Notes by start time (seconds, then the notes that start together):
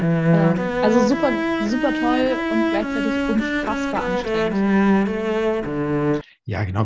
0.00 E3
0.56 B3
1.11 E4
1.69 D#4
2.26 E4
2.81 C#4
3.38 D4
3.67 C#4
3.97 B3
4.24 A3
4.51 G3
5.06 A3
5.64 D3